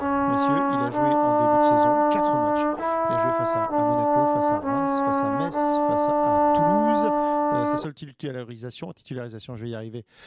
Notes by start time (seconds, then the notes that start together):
0.00 C#4
0.92 D4
2.78 E4
3.70 D4
4.61 C#4
5.52 D4